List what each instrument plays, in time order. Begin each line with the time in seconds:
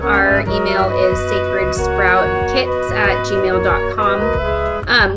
0.00 bassoon A#3, clarinet C#4, oboe C#5, flute F#5
0.22 bassoon G#3, oboe B4, flute E5
0.45 bassoon F#3, clarinet F#4, oboe A#4, flute D#5
0.67 flute E5
0.87 bassoon B3, oboe B4, flute D#5
1.76 bassoon A#3, oboe C#5, flute F#5
2.62 bassoon B3, oboe B4, flute D#5
3.50 bassoon A#3, flute C#5, oboe C#5
3.96 bassoon B3, oboe B4, flute D#5
4.18 bassoon A#3
4.37 bassoon G#3, clarinet G#4, flute E5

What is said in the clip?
our email is sacredsproutkits at gmail.com. Um,